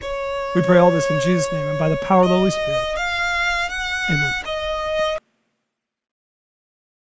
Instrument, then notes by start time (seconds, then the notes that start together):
violin
0.01 C#5
2.22 D#5
2.96 F5
3.69 F#5
4.45 D#5